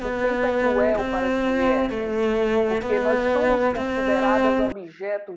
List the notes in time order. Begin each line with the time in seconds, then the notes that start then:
0.00 B3
0.98 C4
1.90 A3
2.81 B3
3.75 C4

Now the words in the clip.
do tempo é cruel para as mulheres, porque nós somos consideradas objeto